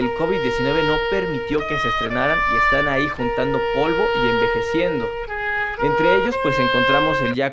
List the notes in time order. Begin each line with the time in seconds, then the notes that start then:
0.00 A#4
1.59 D#5
2.09 D5
3.18 A#4
5.28 G#4
5.78 A#4
6.31 C5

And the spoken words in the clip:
el COVID-19 no permitió que se estrenaran y están ahí juntando polvo y envejeciendo. Entre ellos, pues encontramos el ya